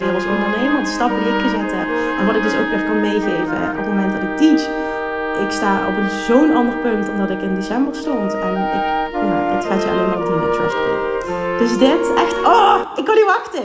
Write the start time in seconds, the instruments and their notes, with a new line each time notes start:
0.00 bassoon F3, clarinet F4, oboe G#4, flute C5
0.25 bassoon G3
0.55 bassoon G#3, clarinet D#4
1.05 bassoon G3, oboe A#4, flute A#4
1.59 bassoon G#3, oboe G#4, flute C5
1.86 bassoon A#3
2.15 bassoon C4
2.40 bassoon C#4
2.65 bassoon D#4, flute A#4
3.21 oboe G4
3.46 oboe F4
3.73 bassoon D#3, oboe G4
8.02 oboe A#4, flute D#5
8.55 bassoon D#4, flute G5
9.11 bassoon D4, clarinet F4, flute F5
9.63 bassoon A3, oboe C5, flute D#5
10.16 bassoon A#3, oboe A#4, flute D5
10.69 bassoon D#3, clarinet G4, flute C5
11.23 bassoon F3, clarinet F4, oboe A4
11.77 bassoon A#3, oboe A#4, flute C#5
12.31 clarinet F#4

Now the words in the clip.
weer als ondernemer, de stappen die ik gezet heb en wat ik dus ook weer kan meegeven op het moment dat ik teach. Ik sta op een zo'n ander punt dan dat ik in december stond. En ik, ja, dat gaat je alleen maar dienen, trust me. Dus dit, echt, oh, ik kan niet wachten.